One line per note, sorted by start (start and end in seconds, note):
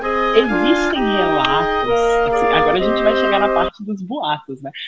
0.00 0.47 C4
0.00 0.47 G#4
0.00 0.47 D#5
0.00 0.92 G#5
0.47 0.93 D4
0.47 0.95 F4
0.47 0.93 F5
0.93 1.85 D#4
0.93 1.42 G4
0.93 2.31 D#5
0.93 1.86 G5
1.44 1.85 G#4
1.85 2.77 A#3
1.85 2.31 A#4
1.85 2.77 F5
2.31 2.77 G#4
2.31 2.77 D5
2.77 3.69 C4
2.77 3.69 G4
2.77 3.69 C5
2.77 3.69 D#5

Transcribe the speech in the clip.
existem relatos, assim, agora a gente vai chegar na parte dos boatos, né?